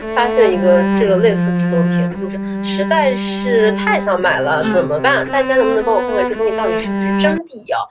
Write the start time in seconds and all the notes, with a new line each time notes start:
0.00 A3
0.53 G3
1.05 F3
2.13 G3
4.21 C3
5.28 C4
5.79 B3
6.34 A3
6.83 G3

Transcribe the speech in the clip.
发现一个这个类似这种帖子，就是实在是太想买了，怎么办？大家能不能帮我看看这东西到底是不是真必要？